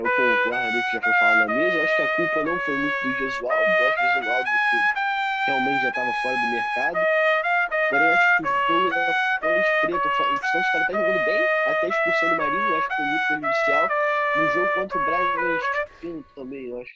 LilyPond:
\new Staff \with { instrumentName = "trumpet" } { \time 4/4 \tempo 4 = 121 b'4 fis''4 f''4 dis''4~ | dis''4 cis''2 dis''4 | f''8 fis''8 gis''4 g''2 | gis''2 dis''4 f''8 dis''8 |
f''4 cis''4 fis''4 dis''4 | cis''4 fis''4 dis''2 | e''4 cis''4 fis''4 e''4 | d''2 cis''4 b'8 cis''16 d''16 | }